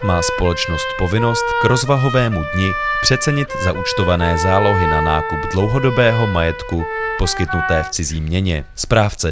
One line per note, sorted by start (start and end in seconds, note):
0.00 0.43 B4
0.43 1.13 C5
1.15 1.84 A#4
1.84 2.30 D#5
2.30 3.48 D5
3.48 3.72 C5
3.74 4.19 B4
4.19 5.59 A4
5.59 6.76 B4
6.78 7.22 A4
7.22 7.45 G4
7.46 7.93 F#4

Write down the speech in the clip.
má společnost povinnost k rozvahovému dni přecenit zaúčtované zálohy na nákup dlouhodobého majetku poskytnuté v cizí měně. Správce